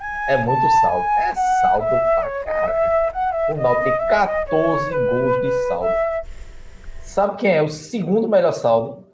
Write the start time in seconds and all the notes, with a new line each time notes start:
0.00 G#5
0.46 A5
0.88 G#5
1.34 F#5
1.78 E5
2.22 C#5
2.45 D#5
2.66 E5
3.12 F#5
3.32 E5
3.56 D#5
3.98 E5
4.24 D#5
4.46 C#5
4.91 B4
5.80 E5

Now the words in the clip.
É muito saldo. É saldo pra caralho. Pô. O Náutico tem 14 gols de saldo. Sabe quem é o segundo melhor saldo?